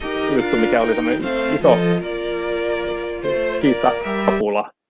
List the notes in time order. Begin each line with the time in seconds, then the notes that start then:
0.00 D#4 G4 A#4 D#5
0.37 D4 F4 F5
0.79 D#4 G5
1.20 A3 C4 C5 F5
1.57 F3 F4 A4 D#5
2.00 A#3 A#4 D5
3.22 A3 C5
3.59 A#3 A#4 D5
4.03 G3 G4 E5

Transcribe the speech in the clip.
juttu, mikä oli tämmöinen iso kiistakapula